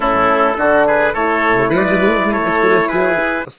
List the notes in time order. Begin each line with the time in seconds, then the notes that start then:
0.00 A3 C#4 E4 A4
0.57 D3 D4 F#4
0.86 G#4 B4
1.13 A3 E4 A4 C#5
1.69 G#3 B4
1.76 D5
2.29 A3 A4 C#5
2.85 E4 G#4 B4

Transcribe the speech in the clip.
chão. Uma grande nuvem escureceu as